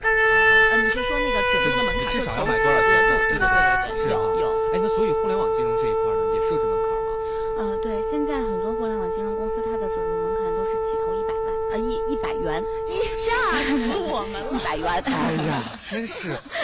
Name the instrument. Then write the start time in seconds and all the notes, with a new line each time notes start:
oboe
0.03 A4
0.96 B4
2.45 A4
3.39 F#4
3.88 A4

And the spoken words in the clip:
啊哈？呃，你是说那个准入的门槛，至少要买多少？钱的？对对对对对，是啊有有。哎，那所以互联网金融这一块呢，也设置门槛吗？呃，对，现在很多互联网金融公司它的准入门槛都是起投一百万，呃，一一百元， 一下死我们了一。百元。哎呀，真是，